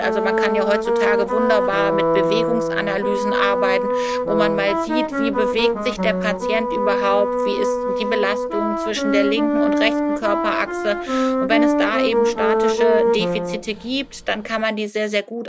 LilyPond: \new Staff \with { instrumentName = "bassoon" } { \time 4/4 \tempo 4 = 141 a2 ais4 b4 | e2. b4~ | b2 e4 e'8 dis'8 | cis'8 b8 ais8 gis8 fis4 b4~ |
b1 | e'4 cis'4 d'2 | e'4 f'4 c'4 d'4 | c'8 ais8 a4 ais4 f4 | }